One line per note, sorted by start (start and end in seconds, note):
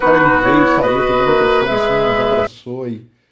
0.00 1.24 B3
0.00 0.41 D#4
0.00 0.81 F#4
0.00 0.41 B4
0.41 0.83 E4
0.41 0.80 C#5
0.80 1.67 F#4
0.80 2.47 B4
0.80 1.64 D#5
1.25 1.66 A#3
1.66 2.47 G#3
1.66 2.47 G#4
1.66 2.47 E5